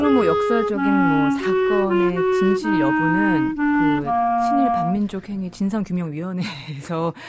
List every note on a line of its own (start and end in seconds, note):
0.00 0.71 G#4
0.72 1.40 C#4
1.40 1.87 F#4
1.87 2.11 F4
2.12 2.60 F#4
2.60 3.54 D#4
3.54 4.02 D4
4.02 4.97 A#3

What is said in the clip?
그럼 뭐 역사적인 뭐 사건의 진실 여부는 그 친일 반민족 행위 진상규명위원회에서